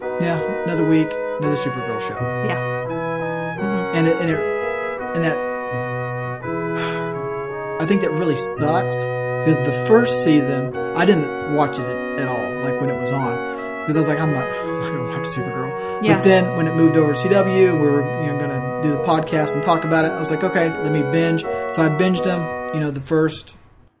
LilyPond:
<<
  \new Staff \with { instrumentName = "trumpet" } { \time 4/4 \tempo 4 = 84 b'2 cis''4 dis''4 | gis''4 fis''4 e''4 dis''4~ | dis''4 b'4 cis''2 | dis''2. fis''4~ |
fis''8 dis''4. e''8 fis''8 e''8 dis''8~ | dis''8 cis''2 dis''4.~ | dis''2. e''4 | fis''2 e''4 dis''4 | }
  \new Staff \with { instrumentName = "horn" } { \time 4/4 fis'4 gis'8 b'4 ais'8 b'4~ | b'4 ais'4 b'2~ | b'4 gis'2 fis'4~ | fis'1~ |
fis'2.~ fis'8 b'8~ | b'4. ais'4 b'4.~ | b'1 | ais'4 b'4 cis''8 ais'8 b'4 | }
  \new Staff \with { instrumentName = "trombone" } { \time 4/4 dis'2 fis'2 | e'8 dis'8 cis'4 gis'4 fis'4~ | fis'4 e'4. dis'8 ais4 | b2. cis'4~ |
cis'4. b4 cis'4 gis'8~ | gis'4. fis'2~ fis'8~ | fis'2. gis'4 | cis'2 fis'2 | }
  \new Staff \with { instrumentName = "tuba" } { \time 4/4 b8 ais8 gis4 fis4 b,4 | e4 fis4 gis8 ais8 b4 | b,4 e4 cis4 fis4 | b,2 b4 ais4~ |
ais8 b2 ais4 gis8 | fis8 e4 fis4 b,4.~ | b,2 b8 ais8 gis4 | fis4 gis4 ais8 fis8 b4 | }
>>